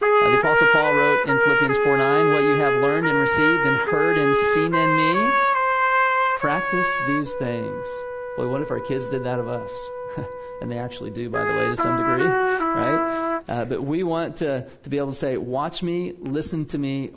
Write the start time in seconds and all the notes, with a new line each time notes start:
0.01 G#4
0.42 A#4
0.83 B4
1.28 A#4
1.68 G#4
3.02 A#4
3.86 G#4
4.71 C5
5.13 C#5
5.54 C5
6.40 C#5
7.24 B4
11.32 G#4
11.78 E4
12.18 F#4
12.60 E4